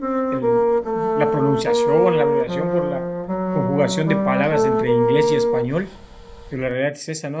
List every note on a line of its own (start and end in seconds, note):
0.00 0.41 C4
0.41 0.81 A#3
0.84 1.64 A3
1.64 2.45 A#3
2.47 3.27 F3
3.27 4.05 F#3
4.05 4.46 G3
4.49 4.85 A3
4.85 5.66 A#3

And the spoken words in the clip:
el- la pronunciación, la abreviación por la conjugación de palabras entre inglés y español, pero la realidad es esa, ¿no?